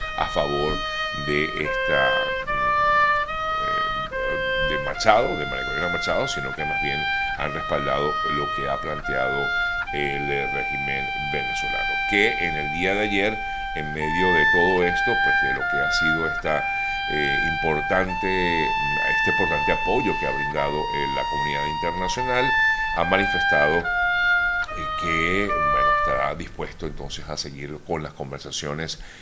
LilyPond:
\new Staff \with { instrumentName = "oboe" } { \time 4/4 \tempo 4 = 73 dis''2 c''4 d''4 | dis''4 c''4 f''2 | g''4 dis''2 f''4 | g''1~ |
g''4 a''4 g''4 f''4 | g''2 a''2~ | a''4 ais''2 a''4 | g''4 f''4 dis''4 d''4 | }